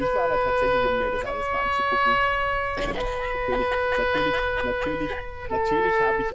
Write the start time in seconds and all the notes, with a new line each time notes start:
0.00 B4
1.24 C#5
2.96 B4
5.49 A4